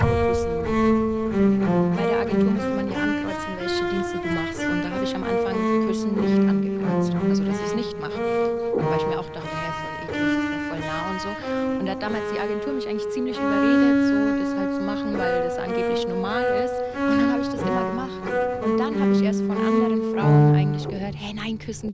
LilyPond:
\new Staff \with { instrumentName = "double bass" } { \time 4/4 \tempo 4 = 92 ais4 a4 g8 f8 ais8 g8 | c'8 d'8 dis'8 f'4 e'8 d'8 c'8 | ais8 a4 g4 f8 g8 gis8~ | gis8 ais4 dis4 dis'4 d'8~ |
d'8 dis'4 c'4 gis4.~ | gis8 cis'2~ cis'8. b8. | ais4 b4 cis'4 fis4 | b8 a8 g4 a4 d4 | }